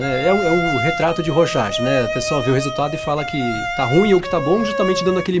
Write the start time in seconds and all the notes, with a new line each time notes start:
0.00 F5
1.06 D#5
3.16 F5
4.22 C#5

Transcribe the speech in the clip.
né? É um, é um retrato de Rorschach, né? O pessoal vê o resultado e fala que tá ruim ou que tá bom, justamente dando aquele